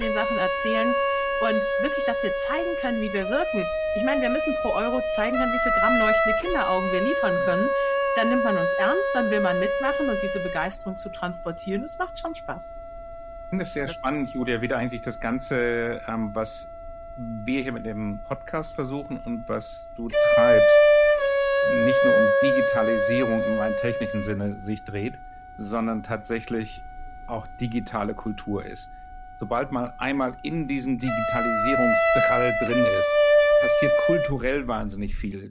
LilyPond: \new Staff \with { instrumentName = "violin" } { \time 4/4 \tempo 4 = 56 cis''2. dis''4~ | dis''4 e''4 cis''2~ | cis''2 e''2~ | e''1~ |
e''2~ e''8. d''4 cis''16~ | cis''2~ cis''8. fis''4~ fis''16~ | fis''1~ | fis''4 e''4. d''4. | }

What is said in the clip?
den Sachen erzählen und wirklich, dass wir zeigen können, wie wir wirken. Ich meine, wir müssen pro Euro zeigen können, wie viel Gramm leuchtende Kinderaugen wir liefern können dann nimmt man uns ernst, dann will man mitmachen und diese Begeisterung zu transportieren, das macht schon Spaß. Ich finde es sehr das spannend, Julia, wieder eigentlich das Ganze, ähm, was wir hier mit dem Podcast versuchen und was du treibst, nicht nur um Digitalisierung im rein technischen Sinne sich dreht, sondern tatsächlich auch digitale Kultur ist. Sobald man einmal in diesem Digitalisierungsdrall drin ist, passiert kulturell wahnsinnig viel.